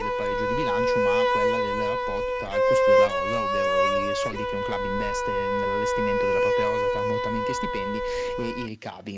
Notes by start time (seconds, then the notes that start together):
0.00 B4
2.51 C5
3.09 C#5
4.35 B4